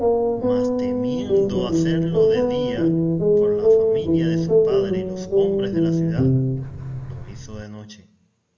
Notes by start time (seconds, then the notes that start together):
0.00 A#3
0.41 B3
1.28 G3
1.53 F#3
1.68 E3
2.14 A3
2.34 B3
2.77 E3
3.19 G#3
3.62 A3
4.04 E3
4.48 A3
4.69 G3
4.89 F#3
5.30 G3
5.73 E3
6.17 C3